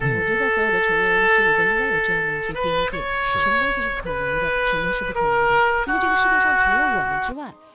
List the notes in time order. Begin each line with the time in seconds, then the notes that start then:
0.00 A4
2.54 B4
2.92 C#5
4.05 B4
5.15 A#4
5.87 F#4